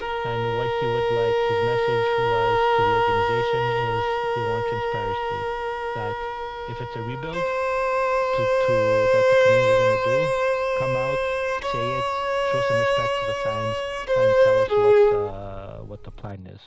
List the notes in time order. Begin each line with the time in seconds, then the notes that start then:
0.00 A#4
7.32 C5
11.61 C#5
14.06 C5
14.68 G#4